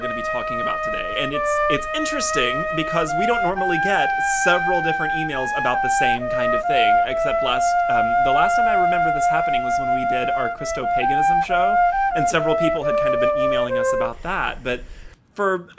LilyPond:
\new Staff \with { instrumentName = "flute" } { \time 4/4 \tempo 4 = 136 dis''2. d''4 | dis''2. f''4 | g''1 | gis''4 g''4 dis''4 f''4 |
e''4 f''2.~ | f''1 | e''8 f''8 g''4 f''4 g''8 f''8 | e''4 d''2 c''4 | }